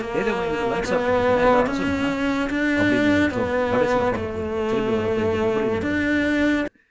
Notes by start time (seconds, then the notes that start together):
0.00 A#3
0.85 B3
1.66 C#4
2.50 D4
3.31 B3
4.16 A3
5.82 D4